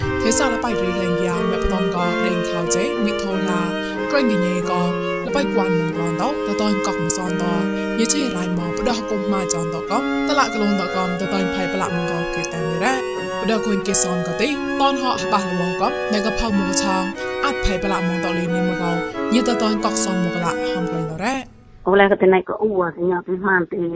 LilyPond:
<<
  \new Staff \with { instrumentName = "violin" } { \time 4/4 \tempo 4 = 91 c''4 d''4 dis''4 f''8 dis''8 | d''4 dis''4 c''4 cis''4 | ais'4 c''2 dis''4~ | dis''4 c''2 f''4~ |
f''4 fis''4 gis''4 ais''4~ | ais''4 gis''2 a''4 | gis''4 a''4 fis''4 gis''4 | fis''4 e''4 fis''2 | }
  \new Staff \with { instrumentName = "clarinet" } { \time 4/4 g'8 a'8 ais'2 c''4 | ais'2 gis'2 | ais'4 gis'2 ais'4~ | ais'4 gis'2. |
cis''2.~ cis''8 b'8 | cis''8 ais'8 dis''4 cis''2 | d''4 cis''4 b'2~ | b'8 a'8 gis'4 cis''4 b'8 a'8 | }
  \new Staff \with { instrumentName = "clarinet" } { \time 4/4 dis'4 f'4 g'4 f'4~ | f'4 dis'2 f'4 | dis'1~ | dis'2. cis'4 |
gis'4 cis'4 f'4 fis'4~ | fis'2 f'4 fis'4~ | fis'4 e'4 fis'4 e'4 | dis'4 e'2 dis'4 | }
  \new Staff \with { instrumentName = "double bass" } { \time 4/4 c'4 ais4 a8 g8 a4 | ais8 gis8 g4 gis4 f4 | g4 gis2 g4~ | g4 gis2 cis'4~ |
cis'8 b8 ais4 b4 ais8 gis8 | fis4 b4 cis'4 fis4 | b4 cis'4 dis'4 e'4 | b4 cis'8 b8 a4 b4 | }
>>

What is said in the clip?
ទេសាលបៃរីលេងយ៉ាមេបតំកដេងខោចេមីថូឡាក្រែងកញេកលបៃគួនម៉ងក្លនតតតនកកមសនតយេជិរៃមកបដហកុំម៉ាចានតកំតលកលនតកំតតៃផៃប្លាក់មងកោគេតាមវិរ៉ា បដខុញកេសនក៏ទីតនហោបះលវកំណៃកផៅមកឆាងអាចផៃបលាមងតលីនិមកោញិតតនកកសនមកឡាហំក្លែងលរ៉ាអូឡាក៏តែណៃក៏អ៊ូសញ្ញាពីម៉ានទី